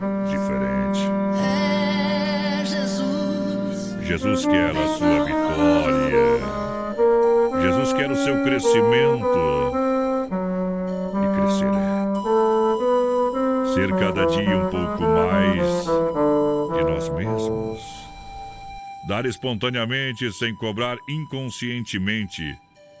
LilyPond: \new Staff \with { instrumentName = "bassoon" } { \time 4/4 \tempo 4 = 108 g1~ | g2.~ g8 c'8 | d'8 dis'8 d'8 dis'8 d'8 c'8 ais8 gis8~ | gis8 ais4 c'4 cis'4 ais8~ |
ais8 b4 c'4 fis4. | g2 a4 b4 | c'4 fis8 e8 fis8 gis8 a8 g8 | f8 e8 d4 e4 a,4 | }